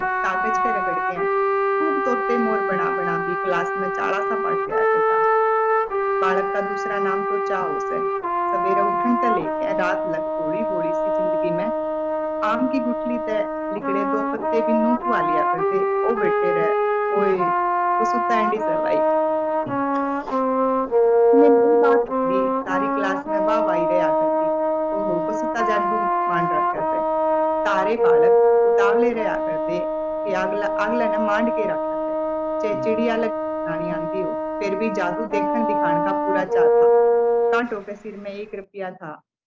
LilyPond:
\new Staff \with { instrumentName = "trombone" } { \time 4/4 \tempo 4 = 51 fis'4 g'2. | a'4 g'2 f'4 | dis'2.~ dis'8. cis'16~ | cis'16 dis'8 f'8 g'8 gis'4 f'4 dis'16~ |
dis'8. cis'8 c'8 ais4 c'8 cis'8 dis'16~ | dis'4.~ dis'16 f'4 dis'4 ais16~ | ais8. dis'2.~ dis'16~ | dis'2 d'4 ais4 | }